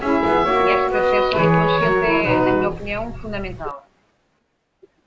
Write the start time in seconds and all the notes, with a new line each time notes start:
0.00 C#4 E4 G#4 E5
0.26 B3
0.44 A#3 F#4 C#5
0.90 B3 B4 D#5
1.35 E3 G#4 C#5
1.79 F#3 F#4 A#4
2.04 E4
2.23 B2 D#4 F#4 B4